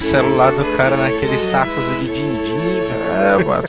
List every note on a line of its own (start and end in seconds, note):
0.00 0.41 A2
0.00 0.40 C#4
0.00 0.39 E4
0.00 0.61 A4
0.39 1.22 A3
0.39 0.82 D4
0.39 0.59 F#4
0.61 0.81 G#4
0.61 0.81 B4
0.81 1.24 E4
0.81 1.63 A4
0.81 1.23 C#5
1.22 1.42 G#3
1.22 1.62 F#4
1.22 1.61 D#5
1.42 1.62 F#3
1.61 2.04 G#3
1.61 3.65 E4
1.61 2.04 B4
1.61 2.02 E5
2.05 3.65 A3
2.05 3.65 A4
2.05 3.65 C#5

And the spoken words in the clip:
celular do cara naqueles sacos de din-din, velho. É, mano,